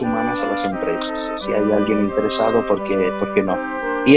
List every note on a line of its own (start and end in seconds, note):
0.00 0.70 B3
0.00 0.69 D4
0.00 0.70 D5
0.00 0.36 G5
0.37 0.72 F5
0.70 1.39 C4
0.70 1.40 D#4
0.70 1.04 G4
0.70 1.39 D#5
1.06 1.40 A4
1.39 2.09 G3
1.39 3.44 G4
1.39 2.07 B4
1.39 2.08 D5
2.07 2.76 C4
2.07 2.75 C5
2.07 2.77 D#5
2.75 3.45 G3
2.75 3.44 B4
2.75 3.46 D5
3.44 3.80 C4
3.44 3.79 D#4
3.44 4.15 G4
3.44 4.15 C5
3.80 4.15 A#3
3.80 4.15 D4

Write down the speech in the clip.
humanas a las empresas. Si hay alguien interesado, ¿por qué, por qué no? Y